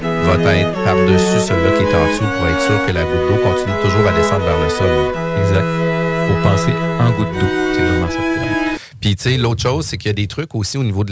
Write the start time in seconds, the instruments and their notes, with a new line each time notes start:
0.00 cello E3, viola B3, violin G#4 E5
0.38 violin D#5
0.73 cello F#3, viola F#4, violin A4 C#5
1.10 violin D#5
1.47 cello G#3, viola E4, violin B4 E5
1.83 viola D#4, violin G#5
2.17 cello A#3, viola C#4, violin C#5 F#5
2.92 cello B3, viola F#4, violin B4 D#5
3.66 cello G#3, viola G#4, violin E5
4.39 cello B3, viola A4, violin D#5
4.77 viola F#4
5.13 cello E3, viola G#4, violin E5
7.31 cello D#4, viola F#4, violin F#5
8.02 cello E4, violin G#5
8.09 viola E4
8.41 viola D#4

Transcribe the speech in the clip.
va être par-dessus celui-là qui est en dessous pour être sûr que la goutte d'eau continue toujours à descendre vers le sol. Exact. Faut penser en goutte d'eau. C'est vraiment ça le terme. Puis, tu sais, l'autre chose, c'est qu'il y a des trucs aussi au niveau de